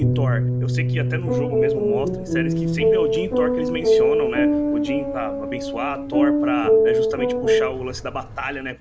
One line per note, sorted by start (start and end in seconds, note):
0.00 1.27 B2
1.27 1.51 B3
1.51 1.75 A3
1.75 2.01 G#3
2.03 2.28 F#3
2.28 2.79 E3
2.79 3.30 A3
3.31 3.82 B3
3.83 4.34 A3
4.34 4.84 D4
4.84 6.12 C#4
6.12 6.63 D4
6.64 7.15 A3
7.17 7.43 B3
7.43 7.69 A3